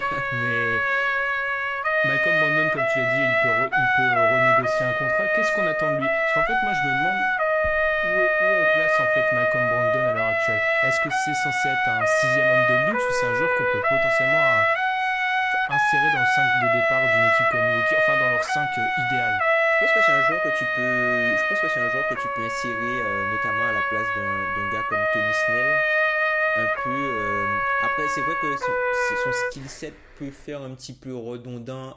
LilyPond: \new Staff \with { instrumentName = "trumpet" } { \time 4/4 \tempo 4 = 65 cis''2 dis''4 e''4 | fis''8 e''8 dis''4. e''8 fis''4 | dis''2. e''4 | fis''4 dis''4 b'4 e''4 |
fis''4 gis''8 fis''8 e''4 dis''4 | fis''4 e''4 dis''2 | cis''2. dis''4~ | dis''4 cis''2 b'4 | }